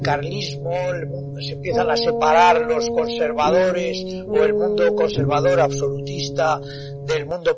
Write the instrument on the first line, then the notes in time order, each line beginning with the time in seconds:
tuba
0.00 C#3
1.71 A#3
3.45 F#3
4.27 G#3
5.17 C#3